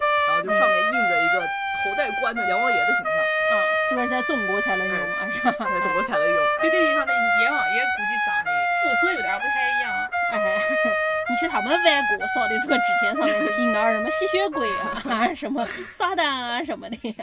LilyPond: \new Staff \with { instrumentName = "trumpet" } { \time 4/4 \tempo 4 = 128 d''4 dis''4 f''4 g''4~ | g''4 f''4. dis''4.~ | dis''8 d''2.~ d''8 | c''4 d''4 dis''4 f''4 |
fis''4 gis''4 f''4. fis''8 | gis''4 fis''8 f''8 dis''2 | f''8 fis''8 gis''4 fis''4 f''4 | dis''2. cis''4 | }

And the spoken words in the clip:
然后就上面印着一个头戴冠的阎王爷的形象，啊，这个是在中国才能用啊，是吧？在中国才能用。别对地方的阎王爷估计长得肤色有点不太一样。哎，你去他们外国烧的这个纸钱上面就印的什么吸血鬼啊，什么撒旦啊什么的。